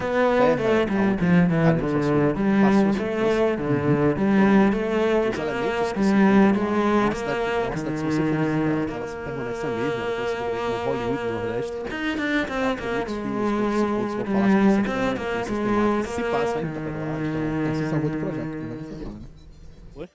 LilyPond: \new Staff \with { instrumentName = "cello" } { \time 4/4 \tempo 4 = 101 b4 a8 g8 f8 e8 d4 | g4 a4 d4 g4 | a4 ais4 g4 gis4 | ais4 dis2 ais4~ |
ais1 | dis'8 d'8 c'8 ais8 gis2 | g4 c'8 ais8 gis4 ais4 | dis1 | }